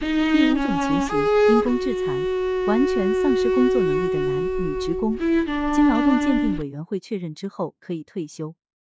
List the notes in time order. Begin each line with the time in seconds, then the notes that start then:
0.01 D#4
0.56 C#4
1.09 G#4
1.67 F#4
5.20 E4
5.46 D4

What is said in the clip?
第五种情形，因公致残，完全丧失工作能力的男女职工，经劳动鉴定委员会确认之后可以退休。